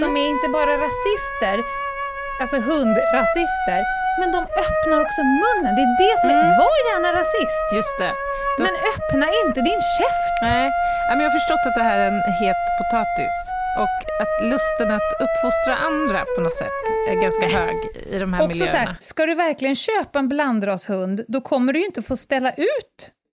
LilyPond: \new Staff \with { instrumentName = "flute" } { \time 4/4 \tempo 4 = 107 b'2 cis''2~ | cis''4 e''4 fis''2 | dis''4 gis''4 fis''4 f''4 | dis''2 cis''2 |
dis''4 f''2.~ | f''1 | fis''4 dis''2 e''4 | cis''4 b'8 cis''8 a'2 | }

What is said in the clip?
som är inte bara rasister, alltså hundrasister, men de öppnar också munnen. Det är det som är, Mm. var gärna rasist, Just det. De- men öppna inte din käft. Nej, men jag har förstått att det här är en het potatis. Och att lusten att uppfostra andra på något sätt är ganska hög i de här Också så miljöerna. här, ska du verkligen köpa en blandrashund, då kommer du ju inte få ställa ut